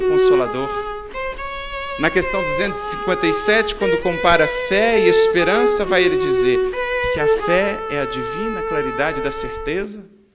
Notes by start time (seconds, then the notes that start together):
0.00 F#4
0.44 G#4
1.13 C5
1.37 C#5
2.21 C5
2.66 G#4
3.80 A#4
4.01 B4
4.92 A4
5.38 G#4
5.83 F#4
6.73 B4
7.17 A4
7.39 G#4
7.60 A4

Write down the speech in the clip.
Consolador. Na questão 257, quando compara fé e esperança, vai ele dizer: se a fé é a divina claridade da certeza,